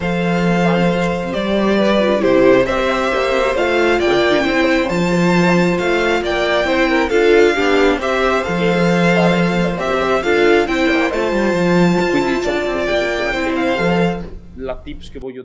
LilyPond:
<<
  \new Staff \with { instrumentName = "violin" } { \time 4/4 \tempo 4 = 135 f''2. d''4~ | d''4 c''4 e''2 | f''4 g''2 a''4~ | a''4 f''4 g''2 |
f''2 e''4 f''4~ | f''2 e''4 f''4 | g''4 a''2.~ | a''4 g''4. f''4. | }
  \new Staff \with { instrumentName = "violin" } { \time 4/4 c''1 | b'4 g'4 c''2~ | c''4 d''4 c''2~ | c''2 d''4 c''8 ais'8 |
a'4 g'4 c''2~ | c''2. a'4 | c''1 | d''2 c''2 | }
  \new Staff \with { instrumentName = "viola" } { \time 4/4 a'2. g'4~ | g'8 f'8 e'4 g'2 | f'2 e'4 f'4~ | f'2. e'4 |
f'4 d'4 g'4 a'4~ | a'2 g'4 f'4 | e'4 f'2.~ | f'2 e'4 a'4 | }
  \new Staff \with { instrumentName = "cello" } { \time 4/4 f2. g4~ | g4 c4 c'4 ais4 | a4 ais4 c'4 f4~ | f4 a4 ais4 c'4 |
d'4 b4 c'4 f4~ | f2 c'4 d'4 | c'8 ais8 a8 g8 f4 f'8 e'8 | d'8 c'8 ais4 c'4 f4 | }
>>